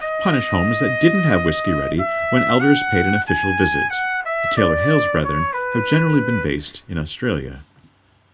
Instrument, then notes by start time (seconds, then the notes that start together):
trumpet
0.00 D#5
1.97 E5
2.59 F#5
3.26 G#5
3.90 F#5
4.25 E5
4.56 D5
5.23 C#5
5.52 B4